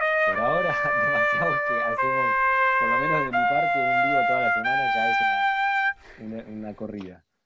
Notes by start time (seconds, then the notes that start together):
0.00 D#5
0.34 D5
1.97 C5
3.32 F5
4.64 G5